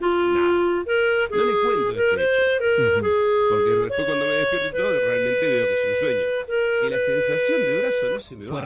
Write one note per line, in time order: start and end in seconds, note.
0.01 0.85 F4
0.85 1.29 A#4
1.29 1.94 G#4
1.95 2.16 A#4
2.16 2.59 C5
2.60 3.01 A#4
3.01 3.88 G#4
3.89 4.72 C#5
4.72 6.45 B4
6.47 6.90 A#4
6.90 8.20 B4